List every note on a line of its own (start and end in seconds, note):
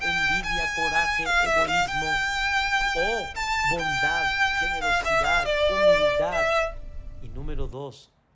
0.00 0.42 G5
0.43 1.25 G#5
1.25 1.46 F5
1.46 1.67 E5
1.67 1.87 F5
1.87 3.34 G5
3.35 3.77 A5
3.78 4.81 G5
4.81 5.02 F5
5.04 5.24 E5
5.24 5.45 F5
5.45 6.29 D5
6.31 6.73 E5